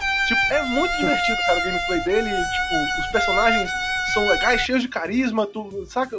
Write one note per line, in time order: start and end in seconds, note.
0.00 0.52 G5
0.52 2.08 F5
2.10 3.13 F#5
3.13 3.65 F5
3.65 4.66 F#5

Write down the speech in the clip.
Tipo, é muito divertido, cara, o gameplay dele. Tipo, os personagens são legais, cheios de carisma, tu, saca?